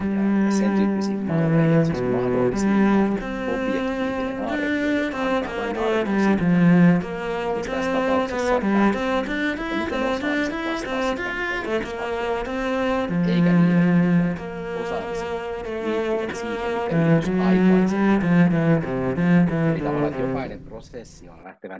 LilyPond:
\new Staff \with { instrumentName = "cello" } { \time 4/4 \tempo 4 = 94 g2 e4 b,4 | g4 c'2 d'4 | c'8 ais8 a8 g8 f4 ais4 | c'4 b8 g8 c'8 d'8 e'8 c'8 |
d'8 e'8 c'8 f'8. a16 ais4 c'8~ | c'8 f2 ais4.~ | ais8 a4 ais4 e8 fis4 | g8 f8 e8 c8 f8 e8 d8 c8 | }